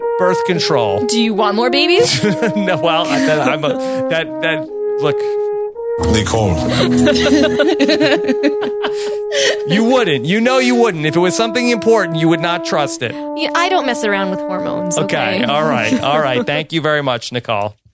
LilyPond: \new Staff \with { instrumentName = "horn" } { \time 4/4 \tempo 4 = 115 ais'4 gis'4. fis'8 f'4 | dis'2. c'4 | dis'4 gis'2 ais'4 | dis'4 gis'2.~ |
gis'1 | fis'4 e'2.~ | e'4 d'2.~ | d'1 | }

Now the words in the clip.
birth control. Do you want more babies? no, well, I, that, I'm a, that, that, look, Nicole, you wouldn't. You know you wouldn't. If it was something important, you would not trust it. yeah, I don't mess around with hormones. Okay. Okay. All right. All right. Thank you very much, Nicole.